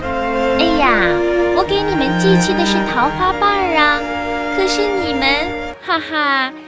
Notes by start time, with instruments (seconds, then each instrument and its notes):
0.00 cello A3, viola C4, violin C5 F5
0.83 cello A#3, viola F4, violin A#4 D5
1.64 cello D#3, viola D#4, violin G5
2.05 cello F3
2.46 cello G3
2.89 cello D#3
3.29 cello A#3, viola D4, violin F5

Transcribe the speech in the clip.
：“哎呀，我给你们寄去的是桃花瓣儿啊，可是你们，哈哈。”